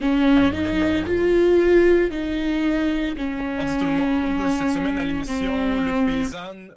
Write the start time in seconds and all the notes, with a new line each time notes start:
0.00 C#4
0.52 D#4
1.06 F4
2.11 D#4
3.16 C#4
5.26 C4